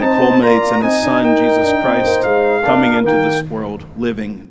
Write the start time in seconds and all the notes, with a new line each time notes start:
0.00 C4 D#4 C5 A5
0.41 A#3 F4 D5 A#5
0.81 C4 D#4 D#5 G#5
1.03 D4
1.21 D#4 A#4 G5
1.62 D4
1.82 C4 C5
2.03 A#3
2.23 G#3 F5
2.61 A#3 D4 A#4
3.02 D#3 A#3 G5